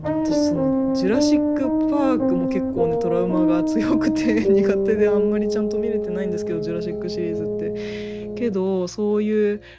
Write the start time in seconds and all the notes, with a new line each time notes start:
0.04 D#4
0.30 D4
0.55 C4
1.13 D4
1.63 D#4
2.19 C4
2.76 A#3
3.29 D#4
4.43 G3
4.95 G#3